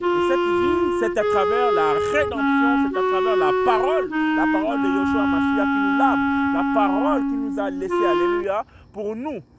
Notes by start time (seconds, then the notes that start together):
0.00 F4
1.18 G#4
2.33 C#4
2.90 F#4
4.08 D#4
4.65 C#4
7.87 F4